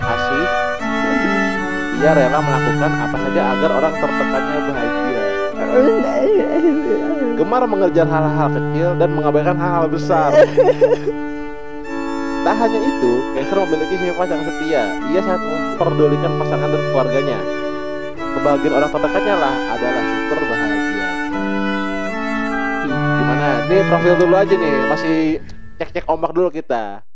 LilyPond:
<<
  \new Staff \with { instrumentName = "violin" } { \time 4/4 \tempo 4 = 76 d''4 e''4 fis''2 | e''2 d''4 e''4 | fis''1~ | fis''2. a''4~ |
a''4 g''4 fis''4 e''4 | d''2. e''8 fis''8 | g''2 fis''4 e''4~ | e''4 d''2 cis''4 | }
  \new Staff \with { instrumentName = "oboe" } { \time 4/4 fis'4 a'4. g'8 a'8 fis'8 | b'4 a'8 g'8 fis'8 d'8 a'4~ | a'1~ | a'1~ |
a'1~ | a'1 | b'4 a'2 b'4 | a'8 g'8 fis'4 gis'4 a'4 | }
  \new Staff \with { instrumentName = "clarinet" } { \time 4/4 b4 cis'4 d'2~ | d'4 cis'4 d'8 g'8 cis'4 | d'1~ | d'2. e'4~ |
e'2 d'4. cis'8 | fis'2. e'4 | d'4 e'4 d'2 | cis'4 d'4 e'2 | }
  \new Staff \with { instrumentName = "double bass" } { \time 4/4 b4 a8 g8 fis8 e8 d4 | g4 a4 b4 a4 | d'2 d2~ | d2 d'4 cis'4~ |
cis'2 d'4 a4 | d2 d'4 cis'4 | b4 cis'4 d'4 g4 | a4 d4 e4 a4 | }
>>